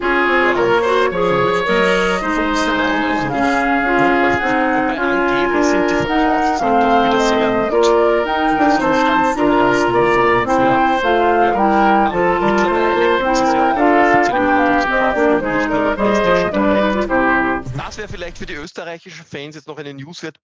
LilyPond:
<<
  \new Staff \with { instrumentName = "flute" } { \time 4/4 \tempo 4 = 109 cis''2. dis''4~ | dis''4 gis''4 f''2 | fis''4 gis''2 fis''4 | f''4 dis''4 d''4 g''4 |
a''4 ais''2 g''4 | f''4 g''4 a''2 | g''4 f''4 g''8 f''8 dis''8 d''8 | c''8 d''8 dis''4 d''4 c''4 | }
  \new Staff \with { instrumentName = "oboe" } { \time 4/4 gis'4 ais'8 c''8 cis''2 | c''2 gis'2~ | gis'4 f'4 ais'2 | c''2 ais'2 |
c''4 ais'4 d''4 c''4~ | c''4 ais'4 a'8 ais'8 c''4~ | c''8 ais'8 a'4 g'2 | gis'8 ais'8 c''4 b'4 g'4 | }
  \new Staff \with { instrumentName = "clarinet" } { \time 4/4 f'4. fis'8 gis'4 ais'4 | dis'2 cis'4 f'4 | dis'4 f'2 dis'4 | c'2 f'4 dis'4~ |
dis'4 f'2 e'4 | f'4 e'4 f'2 | e'4 f'4 d'4 c'8 d'8 | dis'4 gis'4 d'8 dis'16 f'16 e'4 | }
  \new Staff \with { instrumentName = "bassoon" } { \time 4/4 cis'8 c'8 ais4 f4 fis4 | gis2 cis4 cis'4 | c'4 cis'4 d'4 dis'4 | a2 ais4 dis'8 d'8 |
c'4 d'4 ais4 c'4 | a4 g4 f8 g8 a8 ais8 | c'4 d'4 b4 c'8 ais8 | gis4 g8 f8 g4 c4 | }
>>